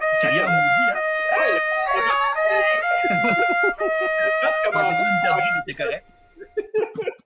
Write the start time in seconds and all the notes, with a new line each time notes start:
0.00 D#5
0.46 F5
0.94 D#5
1.86 C#5
2.35 D#5
2.81 F5
3.78 D#5
4.71 F5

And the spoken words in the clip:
Criant maudit, hein? Ouais, le- le dit une perdue, mais c'était correct.